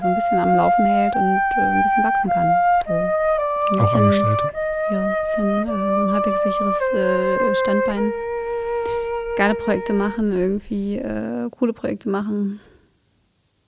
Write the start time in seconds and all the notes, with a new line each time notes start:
0.00 F5
1.12 G5
2.26 F5
2.86 D#5
3.38 D5
4.53 D#5
5.66 D5
6.79 C5
7.95 A#4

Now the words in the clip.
so ein bisschen am Laufen hält und äh, ein bisschen wachsen kann. So, so ein Auch bisschen- Angestellte. Ja, ein bisschen äh, so ein halbwegs sicheres äh, Standbein. Geile Projekte machen, irgendwie äh, coole Projekte machen,